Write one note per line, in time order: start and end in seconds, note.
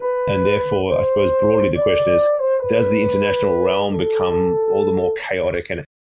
0.00 0.87 B4
0.88 1.75 C5
1.75 2.38 D5
2.38 2.59 C5
2.59 3.90 B4
3.91 5.21 A4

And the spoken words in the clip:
And therefore, I suppose broadly, the question is does the international realm become all the more chaotic and